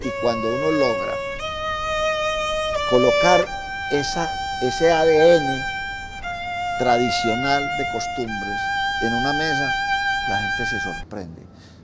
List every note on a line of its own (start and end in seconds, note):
0.02 1.39 C#5
1.39 2.75 D#5
2.75 3.44 D5
3.45 6.21 G5
6.23 8.27 F5
8.27 11.03 G5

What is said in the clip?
Y cuando uno logra colocar ese ADN tradicional de costumbres en una mesa, la gente se sorprende.